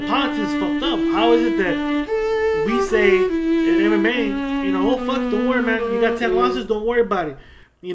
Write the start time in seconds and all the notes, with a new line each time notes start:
0.00 D4
0.82 E4
1.64 D4
2.07 A4
2.68 G4
2.89 F#4
3.29 E4
4.13 C#4
4.97 B3
5.78 A#3
6.22 F#3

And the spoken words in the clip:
politics is fucked up. How is it that we say in MMA, you know, oh fuck, don't worry, man, you got ten losses, don't worry about it. You